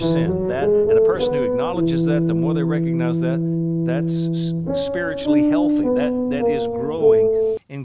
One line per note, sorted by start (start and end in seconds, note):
0.00 0.26 E3
0.26 0.55 F#3
0.60 0.86 G#3
0.86 1.15 A3
1.18 1.74 B3
1.74 4.65 E3
4.66 5.24 C#4
5.24 5.83 D4
5.83 6.39 B3
6.39 6.97 A#3
6.99 7.57 A3